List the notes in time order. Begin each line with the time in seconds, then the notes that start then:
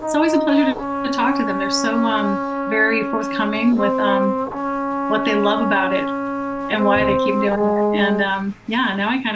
0.00 D#4
0.78 C#4
3.75 C4
4.52 C#4
6.75 C4
7.52 G#3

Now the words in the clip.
it's always a pleasure to, to talk to them. They're so um, very forthcoming with um, what they love about it and why they keep doing it. And um, yeah, now I kind